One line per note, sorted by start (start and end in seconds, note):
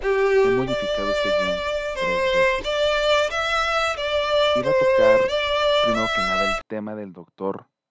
0.02 0.67 G4
0.67 1.95 D5
1.95 2.61 C5
2.64 3.30 D5
3.30 3.96 E5
3.97 4.62 D5
4.63 5.28 C5
5.28 5.94 D5
5.94 6.60 E5